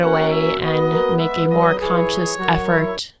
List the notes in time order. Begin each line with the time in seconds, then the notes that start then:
0.00 A#3 C#4 F#4 F#5
0.30 E5
0.59 B3 D#5
0.89 A#3
1.17 G#3 B4 E5
1.50 F#3 D#5
1.79 E3 G#4 C#5
2.37 F#3 F#4 A#4
2.68 E4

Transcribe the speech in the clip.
away and make a more conscious effort